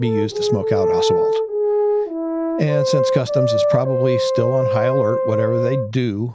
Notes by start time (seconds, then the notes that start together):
0.00 A4
0.31 G#4
0.59 A4
1.48 G#4
2.05 E4
2.65 C5
3.26 D5
3.84 C5